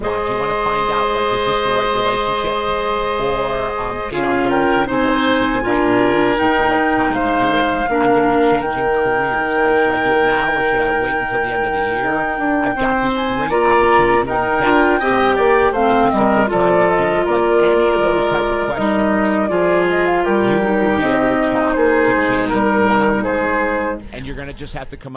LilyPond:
<<
  \new Staff \with { instrumentName = "flute" } { \time 4/4 \tempo 4 = 80 dis''1~ | dis''4. f''8 g''8 gis''4.~ | gis''8 g''4 f''2 g''8~ | g''1~ |
g''4. gis''8 ais''4 g''4~ | g''4 f''8 dis''8 d''8 dis''8 d''4~ | d''4 dis''4 d''8 dis''16 f''16 ais'4 | dis''4 c''4 ais'4 c''4 | }
  \new Staff \with { instrumentName = "oboe" } { \time 4/4 c''1~ | c''4. gis'8 ais'8 c''4 ais'8~ | ais'4. c''4 ais'4.~ | ais'1~ |
ais'4 c''4 d''4 ais'4 | dis''8 d''8 c''8 ais'8 a'4 ais'4~ | ais'2 gis'4 g'4~ | g'4 gis'4 ais'4 gis'4 | }
  \new Staff \with { instrumentName = "clarinet" } { \time 4/4 gis'1~ | gis'4. f'4 dis'4 f'8~ | f'8 dis'2 d'4 dis'8~ | dis'1~ |
dis'2 f'4 dis'8 f'8 | g'4 c'4 f'2~ | f'4 dis'4 f'4. dis'8~ | dis'1 | }
  \new Staff \with { instrumentName = "bassoon" } { \time 4/4 gis1~ | gis4. cis'4 c'4 d'8~ | d'8 dis'4 gis4 ais4 dis8~ | dis1 |
dis'8 d'8 c'4 ais4 dis'8 d'8 | c'8 ais8 a8 g8 f4 ais4 | gis4 g4 f4 g4 | c'4 ais8 gis8 g4 gis4 | }
>>